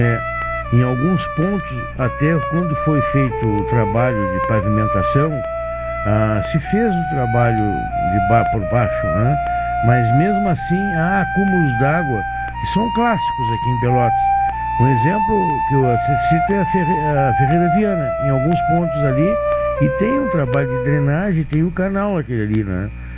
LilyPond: \new Staff \with { instrumentName = "flute" } { \time 4/4 \tempo 4 = 91 e''4 d''2 cis''4 | d''4 a'4 c''4 d''4 | e''2 fis''2 | f''4 dis''4 f''2 |
g''2. ais''4~ | ais''4 g''4 a''2 | f''4 a''4 g''8 f''8 e''4 | f''8 e''8 d''4 c''4 b'4 | }